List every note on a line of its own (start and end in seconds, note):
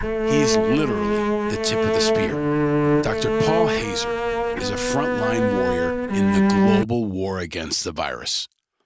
0.01 0.77 A3
0.77 1.53 G#3
1.53 2.29 A3
2.30 3.05 D3
3.05 3.80 A3
3.80 4.56 A#3
4.59 6.09 B3
6.09 6.83 G3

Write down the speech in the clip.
He's literally the tip of the spear. Dr. Paul Hazer is a frontline warrior in the global war against the virus.